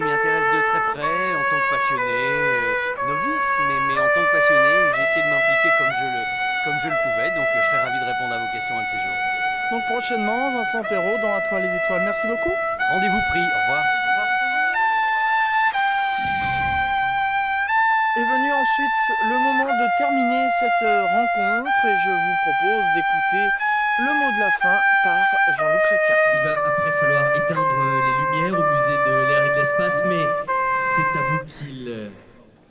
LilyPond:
\new Staff \with { instrumentName = "trumpet" } { \time 4/4 \tempo 4 = 61 a'4 cis''4 b'4 cis''4 | d''4 e''4 fis''4 e''4 | fis''2. e''4~ | e''4 fis''2 a''4 |
g''2 a''2 | f''2 g''2 | gis''4 g''4 dis''4 d''4 | c''4 d''2 c''4 | }